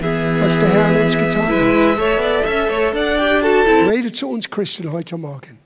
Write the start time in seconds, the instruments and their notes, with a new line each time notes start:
0.00 cello E3, viola B3, violin G#4 E5
1.47 cello G#3, viola E4, violin B4
1.97 cello A3, viola A4, violin C#5
2.16 cello B3, violin D5
2.45 cello C#4, violin E5
2.69 cello A3, violin C#5
2.92 cello D4, violin D5 F#5
3.17 viola G4, violin G5
3.41 viola F#4, violin A4 A5
3.65 cello C4, viola E4